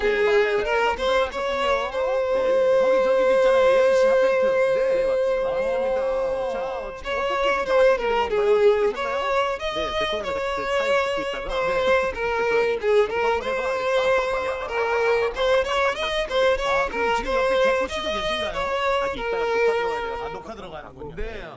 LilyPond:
\new Staff \with { instrumentName = "violin" } { \time 4/4 \tempo 4 = 94 gis'4 ais'8 c''8 cis''4 c''4~ | c''1~ | c''2. cis''4 | c''8 ais'8 gis'4 cis''4 dis''4 |
cis''2 c''4 ais'4 | gis'8 ais'8 c''2 ais'4 | c''8 cis''8 dis''8 c''8 cis''8 ais'8 c''4 | dis''4 cis''4 ais'2 | }